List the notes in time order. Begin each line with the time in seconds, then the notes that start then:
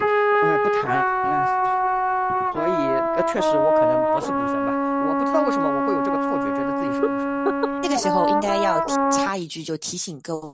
0.00 G#4
0.86 F#4
2.54 E4
3.37 D#4
4.23 C#4
8.01 D4
8.47 E4
8.87 C#4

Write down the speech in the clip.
我也不谈了。所以，呃，确实我可能不是股神吧，我不知道为什么我会有这个错觉，觉得自己是股神。这个时候应该要插一句，就提醒各